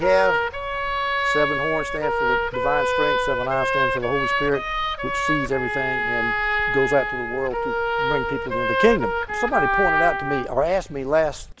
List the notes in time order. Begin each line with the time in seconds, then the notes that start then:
0.00 A#4
0.52 C#5
2.00 A#4
2.52 B4
3.49 C5
4.01 C#5
4.52 D#5
4.97 C#5
5.50 G#4
7.52 A#4
8.49 C5
8.99 A#4
9.28 G#4
9.51 G4